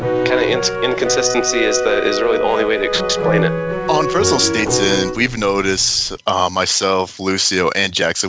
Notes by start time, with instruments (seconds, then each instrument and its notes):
0.00 double bass B2, viola D#4, clarinet F#4, flute B4
0.49 double bass F#3, viola F#4, clarinet A#4, flute C#5
0.98 double bass B3, clarinet B4, flute D#5
2.22 double bass A#3
2.44 double bass G#3, viola G#4
2.95 double bass F#3
3.20 double bass E3, flute D5
3.42 flute C#5
3.70 double bass F#3, viola F#4
4.17 double bass F#2, clarinet A#4
4.41 viola E4
4.66 double bass B2, viola D#4, clarinet F#4, flute B4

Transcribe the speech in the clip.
kind of inconsistency is the is really the only way to explain it. On Fresno State's end, we've noticed uh, myself, Lucio, and Jackson.